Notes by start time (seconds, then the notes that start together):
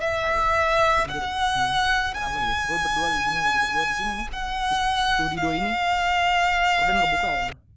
0.00 E5
1.08 F#5
2.14 G#5
4.32 F#5
5.36 F5